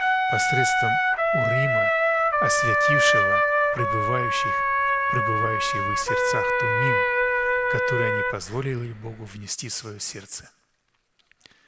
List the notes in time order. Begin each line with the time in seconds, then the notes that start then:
0.00 F#5
1.17 E5
2.31 D5
3.77 C#5
6.06 B4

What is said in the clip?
посредством Урима, освятившего пребывающих, пребывающих в их сердцах тумим, который они позволили Богу внести в свое сердце.